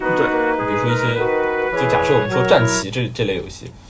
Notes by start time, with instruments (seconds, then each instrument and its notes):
0.00 bassoon B3, saxophone D#4, trumpet F#4, clarinet B4
0.30 bassoon A#3
0.58 bassoon G#3, trumpet G#4
0.88 trumpet A#4
1.15 bassoon D#3, saxophone F#4, trumpet B4
1.70 bassoon E3, saxophone G#4, clarinet C#5
2.26 bassoon F#3, saxophone F#4, trumpet A#4
2.55 saxophone E4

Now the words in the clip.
对，比如说一些，就假设我们说战棋这这类游戏，